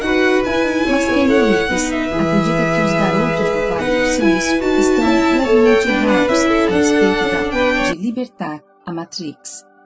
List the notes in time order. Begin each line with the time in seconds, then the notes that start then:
0.00 D#4 F#4 B4 F#5
0.44 E4 G#5
0.63 D#4
0.84 C#4 C#5
1.09 B3
1.27 A3 F#5
1.68 B3 D#4 B4
1.91 E5
2.11 E3 G#4
3.36 G#3
3.77 B3 D#4 F#5
4.19 E4 G#5
4.60 D#4 F#4 A5
5.00 C#4 E4 E5
5.42 A3 A4 C#5
5.64 G5
5.85 B3 D4 B4
6.07 F#5
6.27 C#4 E4 E5
6.48 A4
6.70 D4 F#5
7.21 C#4
7.51 B3 B4 G5
7.76 C#5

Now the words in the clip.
Mas Kenny Reeves acredita que os garotos do Vale do Silício estão levemente errados a respeito da, de libertar a Matrix.